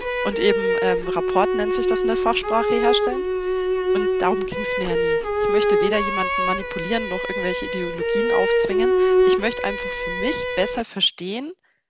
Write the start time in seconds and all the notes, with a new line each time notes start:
0.00 B4
0.32 A#4
1.03 F#4
2.43 G#4
3.10 F#4
4.51 B4
4.88 A#4
5.23 G#4
5.92 C#5
6.58 B4
7.99 A#4
8.69 F#4
9.39 B4